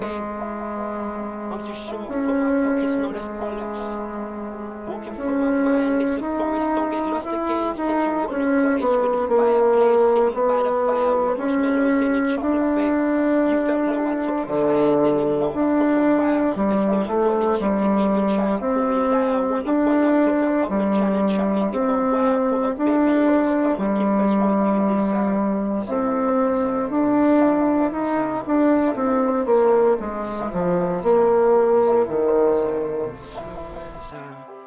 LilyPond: \new Staff \with { instrumentName = "bassoon" } { \time 4/4 \tempo 4 = 58 gis2 cis'4 gis4~ | gis4 cis'4 dis'4 e'8 dis'8 | cis'8 b8 ais4 b4 cis'4 | d'2 d4 d'4 |
g8 a8 g4 c'4 d'4 | g4 c'4 d'4 g4~ | g4 c'4 d'4 dis'8 d'8 | c'8 ais8 gis8 f8 ais4 dis4 | }